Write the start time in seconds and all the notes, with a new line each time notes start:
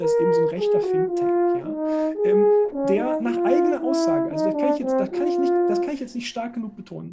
0.00 A#4
0.57 G#4
0.83 F#4
1.07 F4
1.63 D#4
2.15 G#4
2.72 C#4
2.95 D#4
3.24 F4
3.77 E4
4.29 D#4
4.53 D4
4.81 C4
5.11 F4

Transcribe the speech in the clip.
das ist eben so ein rechter Think Tank, ja. Ähm, der nach eigener Aussage, also das kann ich jetzt, das kann ich nicht, das kann ich jetzt nicht stark genug betonen.